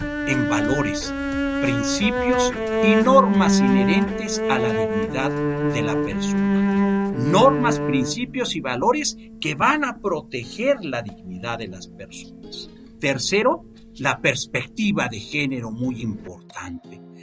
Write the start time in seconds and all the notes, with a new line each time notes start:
0.00 D4
1.04 C#4
2.01 B3
2.54 A3
3.06 G3
4.09 A3
5.08 D3
6.12 G3
7.12 D3
8.13 A3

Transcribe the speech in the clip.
en valores, principios y normas inherentes a la dignidad de la persona. Normas, principios y valores que van a proteger la dignidad de las personas. Tercero, la perspectiva de género muy importante,